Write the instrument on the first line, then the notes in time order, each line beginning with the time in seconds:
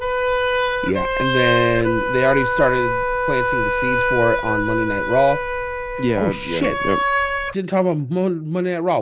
oboe
0.00 B4
0.94 C5
1.83 B4
6.61 C#5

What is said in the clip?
Yeah, and then they already started planting the seeds for it on Monday Night Raw. Oh Yeah, yeah, shit. yep. didn't talk about Mon- Monday Night Raw.